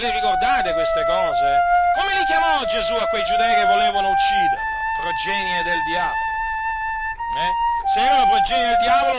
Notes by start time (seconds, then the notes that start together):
0.00 F#5
0.65 E5
1.30 F5
1.94 G5
2.61 E5
3.26 F5
3.92 G5
4.55 A5
7.17 A#5
7.83 G5
8.48 F5